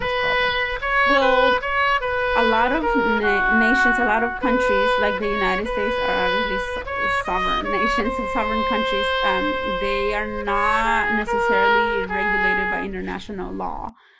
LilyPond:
\new Staff \with { instrumentName = "oboe" } { \time 4/4 \tempo 4 = 149 b'2 cis''4 b'4 | cis''4 b'2 ais'4 | fis'2. b'4~ | b'4 cis''4 b'2~ |
b'4 cis''4 dis''4 cis''4 | c''1~ | c''2 cis''4 gis'4 | ais'2 gis'2 | }